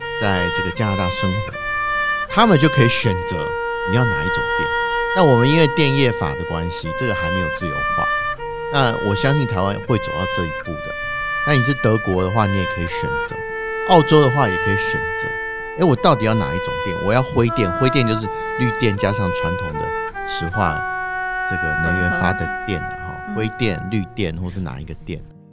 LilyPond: \new Staff \with { instrumentName = "oboe" } { \time 4/4 \tempo 4 = 79 ais'4 c''4 d''4 c''4 | ais'1~ | ais'4 c''4 d''4 ais'4~ | ais'4 c''4 d''2 |
c''4 ais'8 a'2~ a'8~ | a'4 b'2 e'4 | a'4 b'4 a'8 g'8 fis'4~ | fis'1 | }